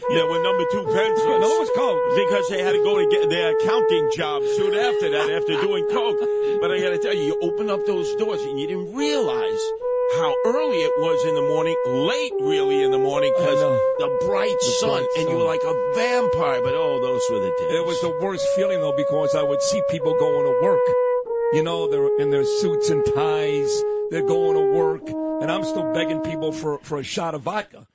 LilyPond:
\new Staff \with { instrumentName = "horn" } { \time 4/4 \tempo 4 = 72 b'4 a'4 b'4 gis'4 | a'4 gis'2.~ | gis'2~ gis'8. a'4 b'16~ | b'2~ b'8. g'4 c''16~ |
c''8. b'2.~ b'16~ | b'2 cis''2 | b'4. ais'8 gis'2~ | gis'4 g'4 dis'2 | }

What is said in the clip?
There were number two pencils. No, it was coke. Because they had to go to get their accounting job soon after that, after doing coke. But I got to tell you, you open up those doors and you didn't realize how early it was in the morning, late really in the morning, because the bright sun, bright and you were like a vampire. But oh, those were the days. It was the worst feeling though because I would see people going to work. You know, they're in their suits and ties. They're going to work, and I'm still begging people for for a shot of vodka.